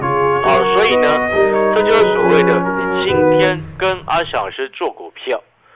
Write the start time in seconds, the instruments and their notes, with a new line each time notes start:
0.00 tuba C#3, trombone F4, horn G#4, trumpet C#5
0.42 tuba F#3, trombone F#4, horn A#4
0.86 tuba B3, horn B4, trumpet D#5
1.33 tuba G3, trombone D#4, horn A#4
1.53 trumpet C#5
1.75 tuba G#3, horn G#4, trumpet B4
1.99 tuba F#3
2.19 tuba F3, trombone C#4
2.64 tuba F#3, horn F#4, trumpet A#4
3.07 tuba D#3, trombone B3, trumpet B4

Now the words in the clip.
哦，所以呢，这就是所谓的你今天跟阿小老师做股票，